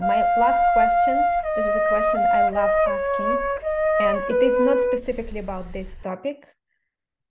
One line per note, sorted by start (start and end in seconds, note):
0.00 1.43 F5
1.43 2.14 D#5
2.14 2.50 F5
2.52 2.86 D#5
2.86 3.58 C#5
3.62 4.13 D#5
4.13 4.29 C#5
4.29 5.02 B4